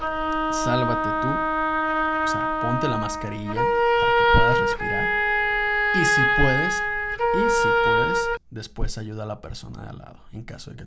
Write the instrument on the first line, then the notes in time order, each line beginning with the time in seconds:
oboe
0.00 D#4
3.56 A#4
4.78 G#4
7.18 A#4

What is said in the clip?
sálvate tú, o sea, ponte la mascarilla para que puedas respirar y si puedes, y si puedes, después ayuda a la persona de al lado en caso de que